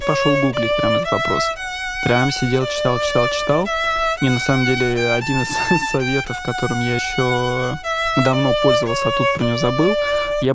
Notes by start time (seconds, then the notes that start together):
0.00 C#5
0.53 D5
1.04 E5
1.56 F#5
2.60 D5
3.65 E5
4.17 F#5
4.96 G5
5.20 A5
6.00 G5
6.27 F#5
7.83 E5
8.33 D5
8.86 C#5
9.40 D5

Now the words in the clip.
пошел гуглить прям этот вопрос. Прям сидел, читал, читал, читал. И на самом деле один из советов, которым я еще давно пользовался, а тут про него забыл, я